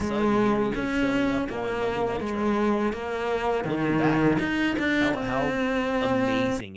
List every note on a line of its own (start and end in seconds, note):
0.00 0.72 G#3
0.75 1.48 C#4
1.49 2.20 A#3
2.20 2.92 G#3
2.92 3.64 A#3
3.64 4.37 D#3
4.39 4.76 D#4
4.78 5.14 D4
5.14 6.60 C4